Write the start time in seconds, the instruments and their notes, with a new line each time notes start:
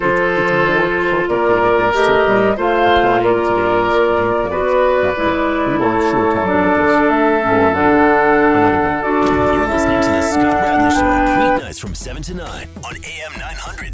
0.00 bassoon F3, clarinet F4, oboe A4, flute C5
1.27 bassoon A#3, oboe A#4, flute D5
1.92 bassoon A3, clarinet G4, flute D#5
2.26 bassoon G3
2.56 bassoon A3, clarinet F4, oboe C5, flute F5
3.21 bassoon A#3, oboe A#4, flute D5
4.49 bassoon B3, clarinet F#4, oboe B4
5.15 bassoon G#3, clarinet E4
5.79 bassoon A3, oboe A4, flute C#5
6.43 bassoon F#3, clarinet D4, flute D5
6.78 bassoon D3
7.08 bassoon A3, flute E5
7.41 clarinet C#4
7.72 bassoon D3, clarinet D4, flute F#5
9.01 bassoon D4, clarinet F#4, flute D5
9.67 bassoon C#4, clarinet E4, flute E5
10.30 bassoon D4, clarinet D4, flute F#5
10.94 bassoon B3, oboe B4, flute G5